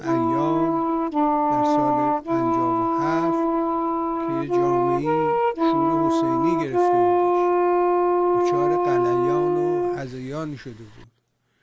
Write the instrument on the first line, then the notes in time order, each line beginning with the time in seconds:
saxophone
0.00 E4
1.09 D4
2.22 E4
4.44 F4
5.03 A#4
5.53 E4
6.68 F4